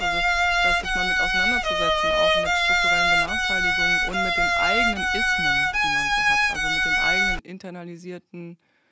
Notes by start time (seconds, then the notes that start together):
0.00 F5
0.84 F#5
1.63 D#5
2.45 F5
3.27 F#5
4.13 F5
4.95 F#5
5.73 G#5
6.54 F#5